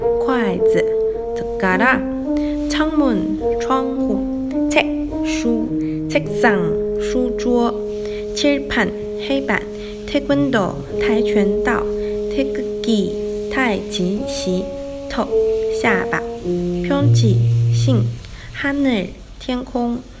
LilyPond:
\new Staff \with { instrumentName = "tuba" } { \time 4/4 \tempo 4 = 106 ais4 a4 ais4 c'4 | d'4 dis'4 ais4 c'4 | d'4 dis'4 dis4 gis4~ | gis1~ |
gis2~ gis16 cis4 gis8.~ | gis1~ | gis4 cis'2 a4 | ais4 f4 ais,2 | }